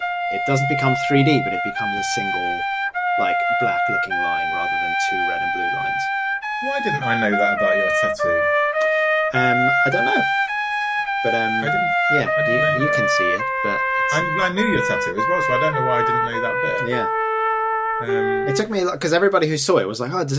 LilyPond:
\new Staff \with { instrumentName = "trumpet" } { \time 4/4 \tempo 4 = 103 f''2. g''4~ | g''4 f''2 g''4~ | g''2. gis''4 | g''8 f''8 dis''4 d''4 dis''4 |
f''4 g''4 gis''4 g''4 | f''4 dis''4 d''4 c''4~ | c''4 b'4 c''4 a'4 | b'4 a'2 g'4 | }